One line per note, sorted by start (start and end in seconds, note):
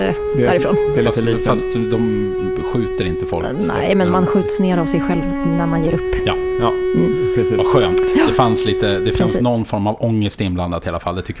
0.00 1.18 G#4
1.18 3.53 F#4
3.53 4.71 G#4
4.71 5.87 C#4
5.87 9.40 F#4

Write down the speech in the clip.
det därifrån. Det är lite fast, fast de skjuter inte folk. Nej, men man skjuts ner av sig själv när man ger upp. Ja, ja mm. precis. Vad skönt. Det fanns, lite, det fanns någon form av ångest inblandat i alla fall, det tycker